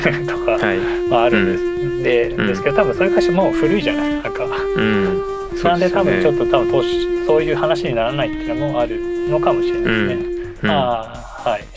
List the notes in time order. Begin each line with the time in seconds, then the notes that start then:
0.00 F4
2.54 G4
2.95 F4
3.40 E4
3.80 D4
4.24 G4
5.50 F4
8.04 D#4
8.88 F4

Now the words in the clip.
とか、はい。まあ、あるんです、でうん。ですけど多分そういう会社もう古いじゃないですかなん。か、うん。そなうんでよね。です多分ちょっと多分投資そういう話にならないっていうのもあるのかもしれないですね、うん。ああはい。